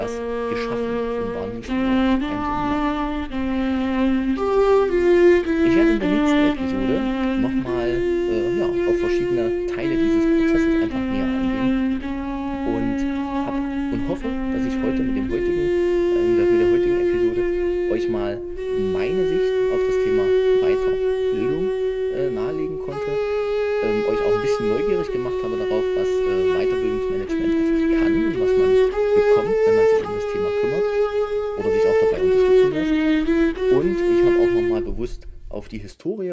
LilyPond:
\new Staff \with { instrumentName = "viola" } { \time 4/4 \tempo 4 = 55 ais4. c'8 d'4 c'4 | g'8 f'8 e'8 d'8 c'4 f'4~ | f'4 e'4 c'4 cis'4~ | cis'4 c'4 f'2~ |
f'4 fis'2.~ | fis'4 gis'2 fis'4~ | fis'4 e'4 fis'8 gis'8 a'8 gis'8~ | gis'4 a'8 fis'8 dis'8 e'16 fis'16 f'4 | }